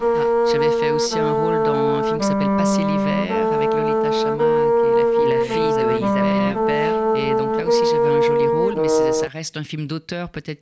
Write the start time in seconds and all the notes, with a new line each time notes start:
0.00 A#3
1.10 A3
2.18 G3
3.28 A3
4.37 A#3
5.47 A3
6.00 G3
6.53 A3
7.65 A#3
8.73 D#3